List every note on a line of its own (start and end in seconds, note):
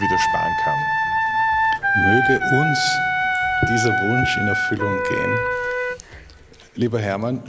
0.00 1.80 A5
1.81 2.39 G5
2.39 4.78 F#5
4.78 5.98 B4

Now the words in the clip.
wieder sparen kann. Möge uns dieser Wunsch in Erfüllung gehen. Lieber Hermann,